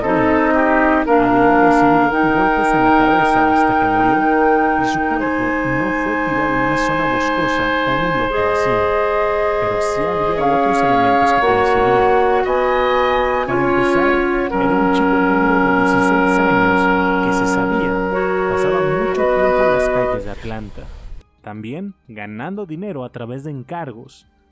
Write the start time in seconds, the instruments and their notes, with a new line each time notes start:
0.00 bassoon C4, clarinet D#4, oboe A4, flute D#5
0.53 oboe G4
1.05 bassoon A#3, clarinet D4, oboe A#4, flute F5
2.10 clarinet D#4, bassoon D#4, flute G5
4.17 bassoon D#3
5.19 bassoon G#3, oboe C5, flute G#5
8.30 clarinet G#4, flute D#5
10.36 bassoon C#4, oboe C#5, flute F5
11.40 bassoon A#3, clarinet F#4, flute F#5
12.43 bassoon B3, oboe D#5, flute G#5
13.46 bassoon C#4, clarinet F4, oboe C#5
13.99 flute F#5
14.50 bassoon F#3, clarinet C#4, oboe A#4
18.11 clarinet F#4, flute C#5
19.16 bassoon B3, oboe B4, flute D#5